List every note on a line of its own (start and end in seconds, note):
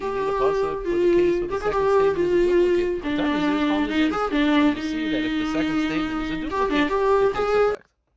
0.00 0.85 G4
0.85 1.49 F4
1.50 1.60 G4
1.61 1.71 G#4
1.71 2.14 G4
2.14 3.01 F4
3.03 3.89 D4
3.89 4.10 D#4
4.11 4.31 G#4
4.31 4.74 D4
4.76 6.48 D#4
6.50 6.70 G4
6.70 6.89 D4
6.89 7.32 G4
7.34 7.75 G#4